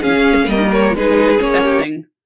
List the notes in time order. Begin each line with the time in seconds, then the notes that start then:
0.00 C#4 G#4 F5
0.47 G3 A#3 A#4 D#5
0.72 C#5
0.92 G#3 D#4 G#4 B4
1.37 A#3 C#4 C#5
1.63 G4